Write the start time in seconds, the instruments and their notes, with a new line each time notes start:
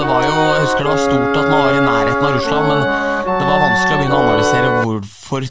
0.00 bassoon D#4, trombone F#4, saxophone A#4, oboe F#5
0.42 saxophone C5
0.81 bassoon C#4, trombone G#4, saxophone C#5, oboe F5
2.41 bassoon A3, trombone C#4, oboe F#5
2.83 bassoon G#3
3.24 bassoon F#3, trombone F#4, oboe A5
4.06 bassoon D3, saxophone B4, oboe F#5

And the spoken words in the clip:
det var jo Jeg husker det var stort at man var i nærheten av Russland, men det var vanskelig å begynne å analysere hvorfor